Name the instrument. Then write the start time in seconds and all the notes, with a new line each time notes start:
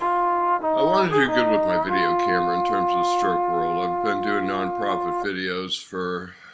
trombone
0.00 F4
0.61 D#4
1.10 G#4
1.26 D#4
1.87 F4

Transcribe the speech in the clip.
I want to do good with my video camera in terms of the stroke world. I've been doing nonprofit videos for